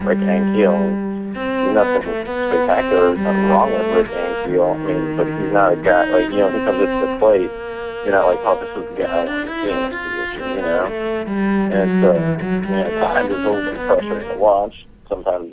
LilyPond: \new Staff \with { instrumentName = "cello" } { \time 4/4 \tempo 4 = 133 g2. c'4 | b8 a8 b4 c'4 g4 | a4 ais4 dis2~ | dis4 dis'4 c'2 |
ais1 | c'8 d'8 e'8 c'8 f'4 c'8 b8 | a4 g4 fis4 e8 fis8 | g8 a8 b8 cis'8 d'8 b8 gis8 ais8 | }